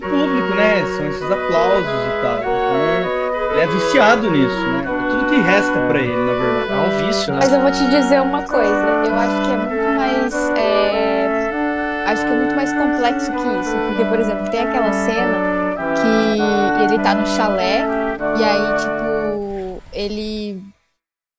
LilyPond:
<<
  \new Staff \with { instrumentName = "flute" } { \time 4/4 \tempo 4 = 99 cis''2 dis''4 e''4 | fis''8 e''8 dis''4 cis''2 | b'2 d''4 e''4 | fis''2 d''4 e''4~ |
e''4 d''4 e''4 fis''4~ | fis''2. e''4~ | e''4 d''4 e''4 fis''4 | e''2 d''2 | }
  \new Staff \with { instrumentName = "oboe" } { \time 4/4 ais'2 b'2 | cis''4. b'4. ais'4 | fis'2 b'2 | ais'2 fis'4 b'4 |
a'8 g'8 fis'8 d'8 a'2~ | a'2 b'2 | a'2 g'4 fis'4 | b'4 a'8 g'8 fis'2 | }
  \new Staff \with { instrumentName = "clarinet" } { \time 4/4 fis'2. gis'4 | fis'4. gis'16 a'16 gis'4 fis'8 e'8 | d'2 fis'4 g'4 | cis'2 d'2 |
cis'4 d'8 g'8 cis'4 d'4~ | d'1 | cis'4 d'4 cis'4 d'4~ | d'4 cis'4 a2 | }
  \new Staff \with { instrumentName = "bassoon" } { \time 4/4 fis2 b8 ais8 gis4 | ais4 b4 e4 fis4 | b,2 b8 a8 g4 | fis2 b8 a8 g4 |
a4 b4 a4 d'4 | d4 d'8 cis'8 b8 a8 g4 | a8 g8 fis4 e4 d4 | g4 a4 d2 | }
>>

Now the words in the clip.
público, né? São esses aplausos e tal. Então, ele é viciado nisso, né? É tudo que resta É. pra ele, na verdade. É um vício, né? Mas eu vou te dizer uma coisa. Eu acho que é muito mais. é, Acho que é muito mais complexo que isso. Porque, por exemplo, tem aquela cena que ele tá no chalé e aí, tipo, ele.